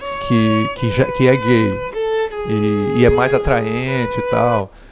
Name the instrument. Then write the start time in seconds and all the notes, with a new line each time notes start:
violin
0.00 C#5
0.76 B4
1.93 A4
2.30 G#4
3.86 B4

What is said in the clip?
que, que, já, que é gay e, e é mais atraente e tal,